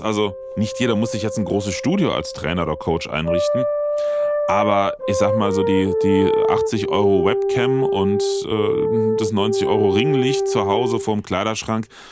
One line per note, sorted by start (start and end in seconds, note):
0.00 3.24 C5
3.24 4.98 D5
5.00 5.41 C5
5.41 5.85 A#4
5.85 6.72 A4
6.74 8.47 G4
8.51 9.34 A4
9.34 11.08 G4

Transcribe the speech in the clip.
Also nicht jeder muss sich jetzt ein großes Studio als Trainer oder Coach einrichten, aber ich sag mal so, die, die 80 Euro Webcam und äh, das 90 Euro Ringlicht zu Hause vorm Kleiderschrank,